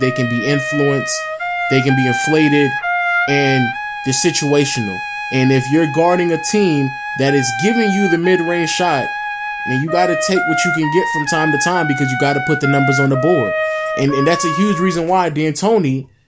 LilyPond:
\new Staff \with { instrumentName = "trumpet" } { \time 4/4 \tempo 4 = 128 dis''2. f''4 | g''4 gis''4 f''4 g''4 | gis''1~ | gis''2.~ gis''8 g''8~ |
g''4. gis''2~ gis''8~ | gis''4 dis''4 f''4 ais''4 | gis''4 fis''2 f''4 | dis''2 cis''2 | }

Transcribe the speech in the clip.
They can be influenced. They can be inflated and they're situational. And if you're guarding a team that is giving you the mid-range shot, and you got to take what you can get from time to time because you got to put the numbers on the board. And, and that's a huge reason why D'Antoni,